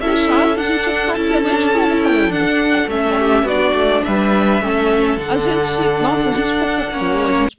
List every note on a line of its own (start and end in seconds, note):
0.00 0.58 C#4
0.00 0.56 E4
0.00 3.17 A4
0.00 0.57 E5
0.56 1.14 D4
0.56 1.15 D4
0.56 1.14 F#5
1.14 2.28 C#4
1.14 1.44 E4
1.14 2.00 A5
1.44 1.73 D4
1.73 2.31 E4
2.03 2.31 G5
2.28 2.86 D4
2.28 2.89 D4
2.28 2.89 F#5
2.87 3.43 A3
2.87 3.47 C#4
2.87 3.47 E5
3.17 3.44 G4
3.43 3.72 B3
3.43 4.62 D4
3.43 4.02 F#4
3.43 4.03 D5
3.73 4.02 A3
4.03 4.60 G3
4.03 4.64 B4
4.03 5.19 E5
4.60 5.17 A3
4.60 5.17 C#4
4.60 6.92 A4
5.17 6.32 D3
5.17 6.90 D4
5.17 7.49 F#5
6.37 6.91 D4
6.91 7.48 A#3
6.91 7.49 C#4
6.91 7.49 C#5